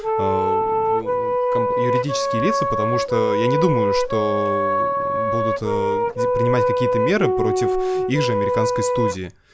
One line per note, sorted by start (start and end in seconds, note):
0.00 1.02 A4
1.04 2.05 B4
2.05 3.07 C#5
3.07 4.06 B4
4.06 5.59 C#5
5.61 6.12 A#4
6.15 7.12 B4
7.12 8.12 F#4
8.12 9.14 B4